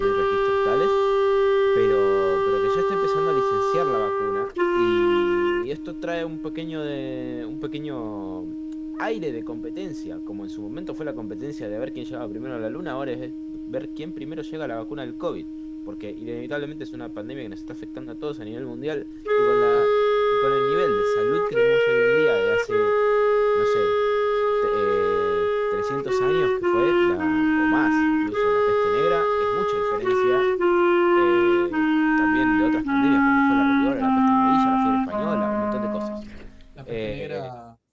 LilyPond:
\new Staff \with { instrumentName = "clarinet" } { \time 4/4 \tempo 4 = 53 g'1 | f'4 dis'2.~ | dis'1~ | dis'1~ |
dis'4 gis'2 ais'4 | gis'2. fis'8 f'8 | dis'4 gis'4. fis'8 f'4 | dis'4 cis'4 c'4 gis4 | }